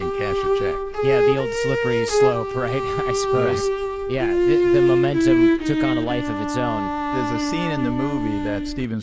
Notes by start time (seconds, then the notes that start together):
0.00 G4
0.94 G#4
1.39 A#4
2.09 G#4
2.32 G4
4.19 F4
5.12 E4
5.59 D#4
6.07 D4